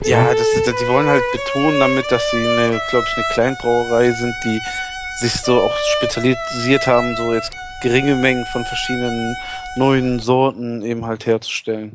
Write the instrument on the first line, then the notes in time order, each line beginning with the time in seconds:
violin
0.02 A4
0.70 B4
1.36 C#5
2.02 D5
2.72 E5
3.41 F#5
5.43 D5
6.13 E5
7.52 F#5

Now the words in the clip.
Oder? Ja, das ist, die wollen halt betonen damit, dass sie eine, glaube ich, eine Kleinbrauerei sind, die sich so auch spezialisiert haben, so jetzt geringe Mengen von verschiedenen neuen Sorten eben halt herzustellen.